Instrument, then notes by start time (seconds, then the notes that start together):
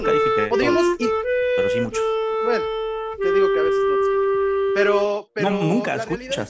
clarinet
0.01 A4
0.50 G4
0.63 F4
0.98 A4
1.24 B4
1.91 A4
3.18 G4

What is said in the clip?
nunca dije que Podríamos todos, ir. Pero sí muchos. Bueno, te digo que a veces no te escucho. Pero, pero No, nunca la realidad escuchas.